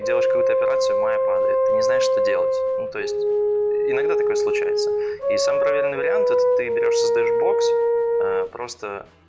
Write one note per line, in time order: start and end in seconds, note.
0.00 2.96 C5
2.97 5.19 G#4
5.19 5.93 C#5
5.94 6.65 B4
6.65 8.50 A#4